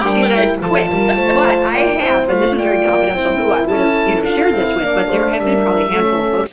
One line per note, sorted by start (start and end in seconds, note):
0.00 0.58 G3
0.00 0.30 D4
0.00 0.60 A#4
0.00 0.56 G5
0.33 0.61 E4
0.60 0.88 F3
0.60 2.00 F4
0.60 0.88 A4
0.60 1.73 A5
0.88 1.16 G3
0.88 1.15 A#4
1.15 1.72 A3
1.15 1.71 C5
1.72 2.01 A#3
1.72 1.99 D5
1.72 2.27 G5
1.99 2.29 C4
1.99 2.28 E4
1.99 2.55 C5
2.27 2.85 A3
2.27 3.13 F4
2.27 2.55 F5
2.56 3.12 D5
2.56 3.67 G5
2.88 3.12 A#3
3.12 3.68 C4
3.12 4.24 E4
3.12 3.39 C5
3.39 3.67 A#4
3.67 4.22 C#4
3.67 4.79 A4
3.67 4.23 A5
4.22 4.50 D4
4.22 4.52 F4
4.22 5.36 F5
4.52 4.80 C4
4.52 4.80 E4
4.80 5.08 A#3
4.80 5.92 D4
4.80 5.08 D5
5.08 5.38 A3
5.08 5.36 C5
5.38 5.92 G3
5.38 5.91 A#4
5.38 6.47 E5
5.91 6.47 A3
5.91 6.47 C#4
5.91 6.47 A4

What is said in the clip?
and she Off said quit." But I have, and this is very confidential. Who I would have, you know, shared this with. But there have been probably a handful of folks.